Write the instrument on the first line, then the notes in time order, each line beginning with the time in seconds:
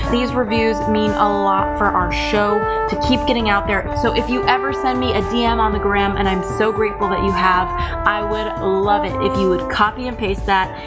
trombone
0.00 C#4
0.47 D4
2.46 A4
2.92 D4
3.37 E4
3.84 D4
4.30 G4
6.98 F4
7.90 E4
8.87 D4
9.08 C4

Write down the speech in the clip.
These reviews mean a lot for our show to keep getting out there. So if you ever send me a DM on the gram, and I'm so grateful that you have, I would love it if you would copy and paste that